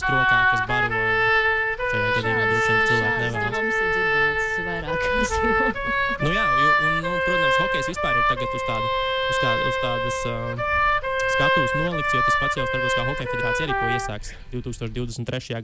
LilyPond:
\new Staff \with { instrumentName = "oboe" } { \time 4/4 \tempo 4 = 136 fis'4. gis'8 a'2 | b'4 a'2~ a'8 gis'8 | a'2. b'4 | a'4 cis''4 d''2 |
c''2 d''4 c''4~ | c''1 | d''4 c''2 d''4~ | d''8 c''4. b'4 g'4 | }